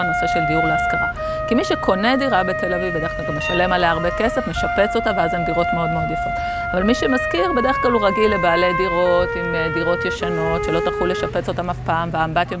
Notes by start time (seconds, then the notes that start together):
0.00 F5
1.15 D#5
4.54 F5
6.79 D#5
7.36 C#5
7.92 C5
9.05 A#4
10.20 G#4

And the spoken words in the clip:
הנושא של דיור להשכרה. כי מי שקונה דירה בתל אביב, בדרך כלל גם משלם עליה הרבה כסף, משפץ אותה, ואז הן דירות מאוד מאוד יפות. אבל מי שמשכיר, בדרך כלל הוא רגיל לבעלי דירות עם אה, דירות ישנות, שלא טרחו לשפץ אותן אף פעם, והאמבטיות